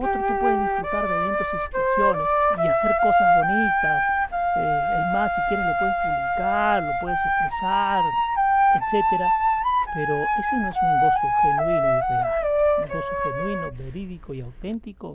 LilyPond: \new Staff \with { instrumentName = "flute" } { \time 4/4 \tempo 4 = 140 g'2 d''2 | c''4 d''4 e''4 f''4 | g''2 f''2~ | f''1~ |
f''8 g''4 ais''2 g''8~ | g''8 a''2 b''8 gis''4~ | gis''4 fis''4 gis''4 e''4 | fis''8 e''8 d''4 cis''2 | }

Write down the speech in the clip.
otro tú puedes disfrutar de eventos y situaciones y hacer cosas bonitas, eh, es más, si quieres lo puedes publicar, lo puedes expresar, etcétera. Pero ese no es un gozo genuino y real. El gozo genuino, verídico y auténtico